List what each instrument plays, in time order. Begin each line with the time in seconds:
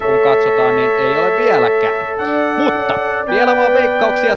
0.00 tuba A3, trombone A4, horn C#5, trumpet E5
2.17 tuba D4, horn D5, trumpet F#5
2.74 tuba C#4
3.26 tuba B3, trombone B4, trumpet G5